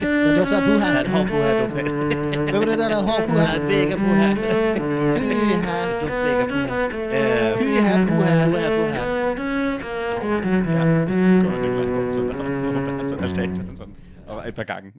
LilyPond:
\new Staff \with { instrumentName = "cello" } { \time 4/4 \tempo 4 = 141 d'4 cis'4 d'8 fis8 a4 | d2.~ d16 a8 e16~ | e16 d4 g4 a4 d8.~ | d16 gis4 ais4 b4 cis'8 b16~ |
b16 a4.~ a16 gis8 fis8 e4 | a4 b4 cis'4 ais4 | gis8 fis8 e4 fis4 b,4~ | b,4 cis2 fis,4 | }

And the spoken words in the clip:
Der dufter af Der puha. er et hår på her, dufter af. Hvem er det, der er hår Der puha? er et væg af på her. Pyha. Et duftvæg af på her. Øh, Pyha, puha. På her, på her. Nå, ja. Går Nikolaj, han går sådan, og så åbner han sådan altandøren sådan, og et par gange.